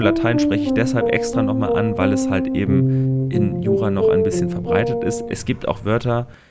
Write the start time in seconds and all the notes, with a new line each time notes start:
0.00 E4
0.31 D4
0.64 C4
0.99 A#3
1.32 C4
1.65 A#3
1.98 C4
2.66 C3
3.32 F3
3.64 G3
3.98 A3
4.31 F3
4.66 A#3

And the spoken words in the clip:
Latein spreche ich deshalb extra nochmal an, weil es halt eben in Jura noch ein bisschen verbreitet ist. Es gibt auch Wörter,